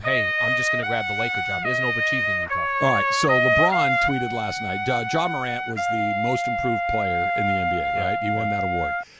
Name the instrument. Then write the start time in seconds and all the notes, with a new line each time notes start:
trumpet
0.03 D#5
0.82 F#5
1.64 D#5
2.49 C#5
3.28 D#5
3.71 F5
4.09 F#5
5.76 F5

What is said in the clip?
hey, I'm just going to grab the Laker job. He hasn't overachieved in Utah. All right. So LeBron tweeted last night. Uh, Ja Morant was the most improved player in the NBA, Yeah, right? He won that award.